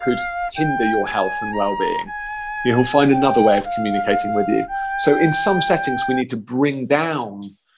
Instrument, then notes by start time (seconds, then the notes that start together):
flute
0.00 F5
0.55 G5
1.03 G#5
1.52 A#5
2.06 G#5
3.10 G5
3.64 F5
4.67 G5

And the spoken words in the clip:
could hinder your health and well-being. He'll find another way of communicating with you. So in some settings we need to bring down